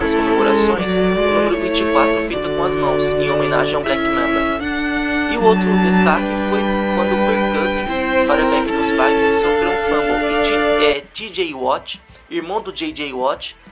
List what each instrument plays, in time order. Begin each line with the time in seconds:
0.00 cello A3, viola C#4, violin E4 A4
0.38 cello G#3
0.76 cello F#3, viola F#4, violin A4 D5
1.16 cello G#3
1.51 cello A3, viola E4, violin C#5
2.30 cello D3, viola F#4, violin D5
3.83 cello C#4, viola E4, violin E5
4.59 viola D4, cello D4, violin F#5
5.39 cello F#3, violin A5
6.13 cello G3, violin B4 G5
7.87 cello C4, viola E4, violin C5
8.28 violin A#4
8.64 cello C#4, violin A4 A5
9.41 viola D4, cello D4, violin F5
10.17 viola A4, violin D5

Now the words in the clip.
das comemorações o número 24 feito com as mãos, em homenagem ao Black Mamba. E o outro destaque foi quando Kirk Cousins, quarterback dos Vikings, sofreu um fumble e TJ é, Watt, irmão do JJ Watt,